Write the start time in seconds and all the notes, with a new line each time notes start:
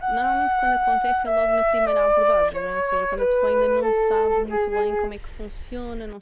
0.00 F#5
1.25 E5
1.86 D5
2.53 C#5
3.17 B4
3.82 A4
4.49 G#4